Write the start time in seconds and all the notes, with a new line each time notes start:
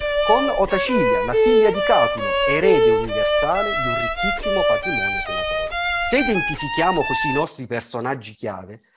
0.00 D5
0.68 C#5
0.87 B4
1.32 A4
1.74 D5
2.18 C#5
2.61 A4
3.08 D5
3.54 E5
4.16 F5
4.42 D5
4.82 G5
5.25 D#5
5.71 F5
6.16 G5
6.33 G#5
6.57 A#5
7.00 A5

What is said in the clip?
con Otacilia, la figlia di Catulo, erede universale di un ricchissimo patrimonio senatorio. Se identifichiamo così i nostri personaggi chiave,